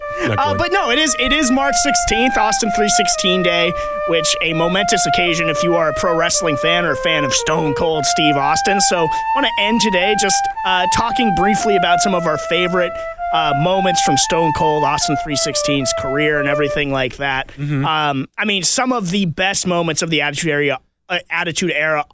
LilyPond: \new Staff \with { instrumentName = "flute" } { \time 4/4 \tempo 4 = 114 d''2 dis''4 f''4 | g''4 f''4 dis''4 d''4~ | d''8 dis''8 f''4 d''4 dis''4 | d''4 c''4 ais'4 f''4 |
g''4 a''4 ais''4 g''4 | a''4 g''4 f''4 e''4~ | e''4 f''4 g''4 a''4~ | a''8 f''8 e''8 d''8 e''4 d''4 | }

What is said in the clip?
Uh, but no, it is it is March 16th, Austin 316 Day, which a momentous occasion if you are a pro wrestling fan or a fan of Stone Cold Steve Austin. So, want to end today just uh, talking briefly about some of our favorite uh, moments from Stone Cold Austin 316's career and everything like that. Um, I mean, some of the best moments of the Attitude Era, uh, Attitude Era,